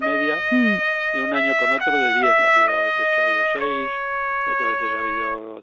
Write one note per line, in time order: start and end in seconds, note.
0.01 1.34 D#5
1.34 1.78 E5
1.80 2.22 F#5
2.22 2.67 E5
2.67 3.57 D#5
3.59 5.38 C#5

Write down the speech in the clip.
media hmm. de un año con otro de 10. Ha habido a veces que ha habido 6, pero otras veces ha habido